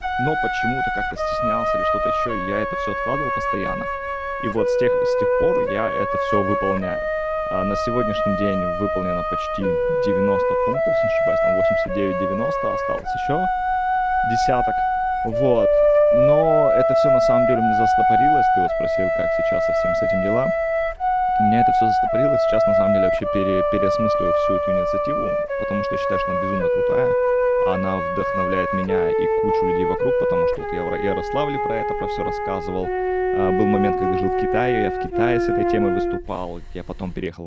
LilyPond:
\new Staff \with { instrumentName = "flute" } { \time 4/4 \tempo 4 = 53 fis''4 dis''4 cis''2 | b'4 cis''4 dis''2~ | dis''8 b'4 e''4 cis''4 fis''8~ | fis''4. d''4 e''4 fis''8~ |
fis''8 e''2 fis''4 e''8~ | e''8 d''2 cis''4 b'8~ | b'8 cis''4 a'4 b'8 gis'4~ | gis'4 fis'2 f'4 | }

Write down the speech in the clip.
но почему-то как-то стеснялся или что-то еще, и я это все откладывал постоянно. И вот с тех, с тех пор я это все выполняю. А на сегодняшний день выполнено почти 90 пунктов, если не ошибаюсь, там 89-90, осталось еще десяток. Вот. Но это все на самом деле у меня застопорилось. Ты вот спросил, как сейчас со всем с этим дела. У меня это все застопорилось. Сейчас, на самом деле, вообще пере, переосмысливаю всю эту инициативу, потому что я считаю, что она безумно крутая она вдохновляет меня и кучу людей вокруг, потому что вот я в Ярославле про это, про все рассказывал. А, был момент, когда жил в Китае, я в Китае с этой темой выступал, я потом переехал